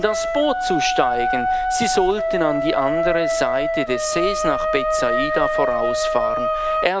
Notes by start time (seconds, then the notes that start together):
0.00 E5
0.41 F#5
2.15 E5
3.86 D#5